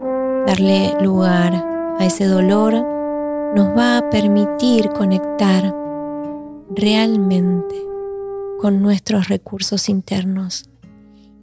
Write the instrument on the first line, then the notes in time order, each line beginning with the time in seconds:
horn
0.00 C4
0.56 D4
1.09 E4
2.24 D4
6.67 G4